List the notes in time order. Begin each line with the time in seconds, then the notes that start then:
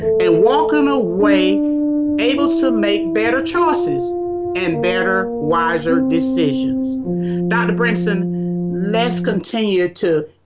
0.00 A3
1.19 D4
2.35 E4
3.54 F4
4.71 A#3
5.88 C4
7.04 F3